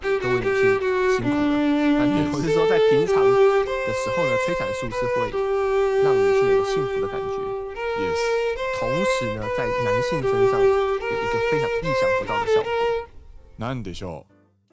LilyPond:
\new Staff \with { instrumentName = "violin" } { \time 4/4 \tempo 4 = 147 g'8 fis'8 g'4 fis'4 d'4~ | d'2 a'4. g'8~ | g'4 c''2. | b'4 g'2.~ |
g'2. ais'4~ | ais'4 c''2 b'4~ | b'4 g'2 ais'4~ | ais'4 c''4 ais'8 a'8 ais'4 | }